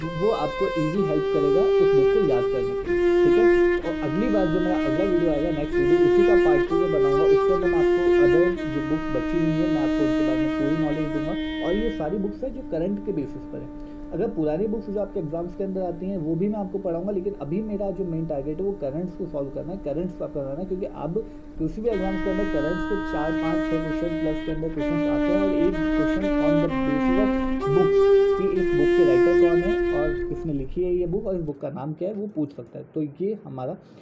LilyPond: \new Staff \with { instrumentName = "viola" } { \time 4/4 \tempo 4 = 63 c''4 g'2 f'4 | dis'2 f'4 g'4 | f'4 dis'2.~ | dis'4 d'2.~ |
d'1~ | d'2. dis'4~ | dis'2 d'4 dis'8 d'8 | c'4 g'4 f'2 | }